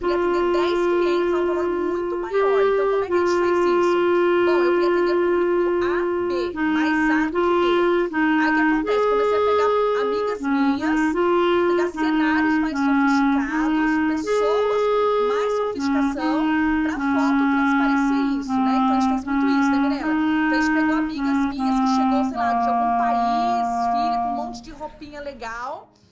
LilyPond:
\new Staff \with { instrumentName = "clarinet" } { \time 4/4 \tempo 4 = 78 f'2. g'4 | f'1~ | f'8 dis'4 f'4 dis'4 gis'8~ | gis'4. cis'8 dis'8 f'4 dis'8~ |
dis'8 cis'4 dis'4 gis'4.~ | gis'8 cis'8 dis'4 cis'2 | c'4 cis'4 dis'4. cis'8 | c'4 ais2. | }